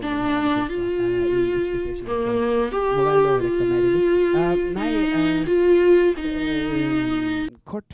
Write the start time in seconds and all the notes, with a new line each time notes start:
0.02 D4
0.69 F4
2.06 A#3
2.72 G4
3.39 F4
4.76 D#4
5.46 F4
6.16 D#4